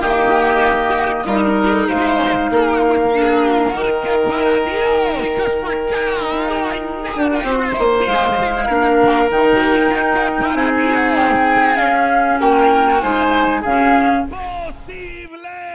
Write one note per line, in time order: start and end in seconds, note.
0.00 1.24 D#3
0.00 1.27 A#3
0.00 1.24 G4
0.00 1.87 D#5
1.25 1.87 G3
1.25 3.12 D#4
1.25 1.88 A#4
1.88 2.50 G#3
1.88 2.50 C5
1.88 3.74 F5
2.50 3.72 A#3
2.50 7.43 A#4
3.12 3.74 D4
3.72 6.20 D#3
3.72 8.68 D#4
3.72 8.05 G5
6.20 7.13 D#4
7.15 7.43 D4
7.43 7.74 C4
7.43 8.64 C5
7.78 8.07 A#3
8.05 8.68 G#3
8.05 9.29 F5
8.64 9.30 A#3
8.64 9.30 D4
8.64 10.50 A#4
9.30 9.92 D#3
9.30 11.75 D#4
9.30 10.53 G5
9.92 10.53 D#4
10.53 11.77 C4
10.53 12.39 G#4
10.53 11.15 G#5
11.16 11.76 G5
11.75 12.99 C#4
11.75 12.40 C#4
11.75 12.38 F5
12.39 13.02 A#3
12.39 13.01 A#4
12.39 13.00 G5
13.00 13.64 G#3
13.00 13.63 D#4
13.00 13.61 C5
13.00 13.62 G#5
13.61 14.26 C#3
13.61 14.28 C#4
13.61 14.23 G#4
13.61 14.26 F5